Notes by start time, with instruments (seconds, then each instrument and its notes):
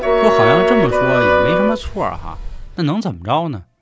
0.00 bassoon A#3, clarinet F#4, oboe C#5, flute E5
0.89 bassoon B3, oboe B4, flute D5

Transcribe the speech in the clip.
说好像这么说也没什么错哈，那能怎么着呢？